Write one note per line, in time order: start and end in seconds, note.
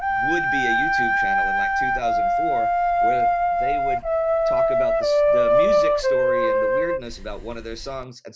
0.00 2.00 G5
2.00 4.00 F5
4.02 5.01 E5
5.01 6.01 D5
6.02 7.02 C5